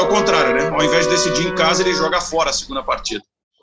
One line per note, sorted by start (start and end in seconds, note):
0.00 0.70 A#3
0.00 0.73 G4
0.00 0.72 C#5
0.00 0.71 E5
0.71 1.42 B3
0.71 2.16 F#4
0.71 1.76 B4
0.71 1.41 D5
1.42 2.11 F#3
1.42 2.11 C#5
1.79 2.14 A#4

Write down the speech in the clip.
ao contrário, né? Ao invés de decidir em casa, ele joga fora a segunda partida.